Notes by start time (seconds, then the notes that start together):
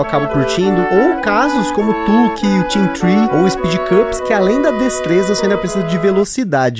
0.00 A3 A4 C#5 E5
0.28 G4 B4
0.59 D4 F#4 A4 F#5
0.92 C#4 E4
1.16 B3 D4 B4 G#5
1.77 A3 E4 C#5 A5
2.36 B3 D4 B4 G#5
2.67 C#4 E4
2.98 D4 F#4 A4 F#5
3.26 C#4 B4
3.55 B3 C#5 E5
3.87 A#3
4.17 B3 B4 D#5
5.35 A#3
5.63 G#3 G#4 E5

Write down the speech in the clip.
acabo curtindo. Ou casos como Tuki, o Team Tree ou o Speed Cups, que além da destreza, você ainda precisa de velocidade.